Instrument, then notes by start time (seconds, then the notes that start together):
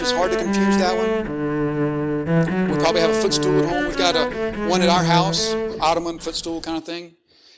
cello
0.00 B3
0.24 A3
0.45 G3
0.84 A3
1.26 D3
2.26 E3
2.49 F#3
2.69 D3
2.88 A3
3.28 D3
3.71 D4
3.93 C#4
4.10 B3
4.33 A3
4.54 G#3
4.73 F#3
4.97 E3
5.36 A3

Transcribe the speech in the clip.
It's hard to confuse that one. We probably have a footstool at home. We've got a one at our house, ottoman footstool kind of thing.